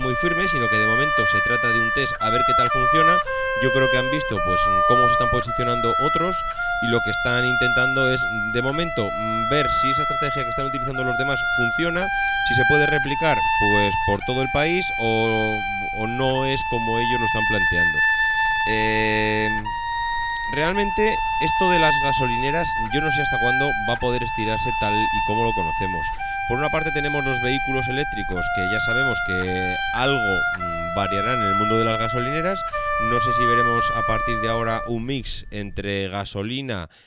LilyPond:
\new Staff \with { instrumentName = "oboe" } { \time 4/4 \tempo 4 = 55 d''2 e''8 d''8 c''4 | d''4 e''4 f''2 | e''2 f''4 g''4 | a''4 g''2 a''4~ |
a''2 ais''4 a''4~ | a''4 g''4 a''2 | g''2 f''4 g''8 f''8 | e''2 d''2 | }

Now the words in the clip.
muy firme, sino que de momento se trata de un test a ver qué tal funciona. Yo creo que han visto pues cómo se están posicionando otros y lo que están intentando es de momento ver si esa estrategia que están utilizando los demás funciona, si se puede replicar pues por todo el país o, o no es como ellos lo están planteando. Eh, realmente esto de las gasolineras, yo no sé hasta cuándo va a poder estirarse tal y como lo conocemos. Por una parte tenemos los vehículos eléctricos, que ya sabemos que algo mm, variarán en el mundo de las gasolineras. No sé si veremos a partir de ahora un mix entre gasolina